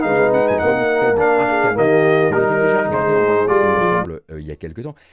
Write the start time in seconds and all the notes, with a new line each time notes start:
0.00 G#3 D#4 B4 F5
0.33 F#5
0.47 G#5
0.58 A#3 A#4 F#5
1.17 D4 F5
1.48 G#4
1.74 D#3 A#3 G4 D#5
2.30 G3 D#4 A#4
2.87 G#3 G#4 C5
3.47 G3 F4 D5
3.78 F3